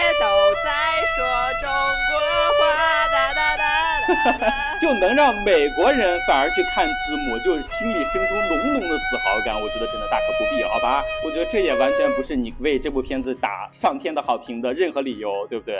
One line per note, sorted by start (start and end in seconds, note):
0.00 0.54 D5
0.54 1.64 E5
1.65 2.18 F#5
2.18 2.73 D5
2.76 3.29 E5
3.29 3.56 F#5
3.57 3.83 G#5
3.83 4.38 A5
4.38 5.48 G#5
5.48 7.68 F#5
7.70 8.80 E5
8.80 9.49 F#5
9.50 11.69 D#5
11.69 12.24 C#5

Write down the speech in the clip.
都在说中国话，哒哒哒哒哒。就能让美国人反而去看字幕，就是心里生出浓浓的自豪好感，我觉得真的大可不必，好吧？我觉得这也完全不是你为这部片子打上天的好评的任何理由，对不对？